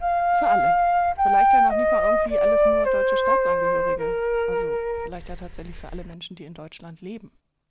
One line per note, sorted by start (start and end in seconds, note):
0.00 1.14 F5
1.17 1.70 G5
1.70 2.27 D#5
2.30 2.84 D5
2.84 3.98 C5
3.98 5.12 A#4